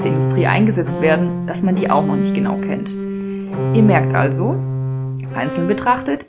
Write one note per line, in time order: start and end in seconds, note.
0.00 0.87 C3
0.87 1.75 F3
1.77 3.54 G3
3.54 5.30 C3
5.30 6.18 C4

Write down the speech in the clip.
der Industrie eingesetzt werden, dass man die auch noch nicht genau kennt. Ihr merkt also, einzeln betrachtet,